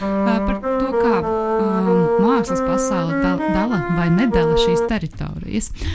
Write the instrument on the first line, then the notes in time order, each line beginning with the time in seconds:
bassoon
0.00 G3
0.62 C4
0.91 A#3
1.21 A3
1.84 A#3
2.45 C4
3.06 C#4
3.37 D#4
3.69 F4
4.30 A#3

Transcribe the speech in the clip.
uh, par to, kā um, mākslas pasaule dala, dala vai nedala šīs teritorijas.